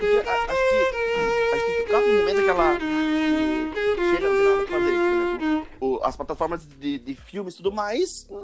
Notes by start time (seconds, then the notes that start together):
0.00 G#4
0.24 A#4
0.48 C5
0.92 A#4
1.87 G#4
2.32 G4
2.57 F4
2.79 D#4
3.74 G#4
3.97 F4
4.20 G4
4.69 F4
5.39 D#4